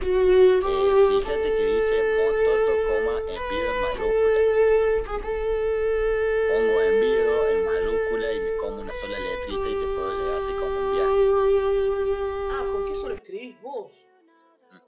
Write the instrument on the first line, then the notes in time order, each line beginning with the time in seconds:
viola
0.01 F#4
0.61 G4
1.24 A4
3.35 B4
3.98 A4
5.05 G#4
5.23 A4
8.89 B4
9.50 G4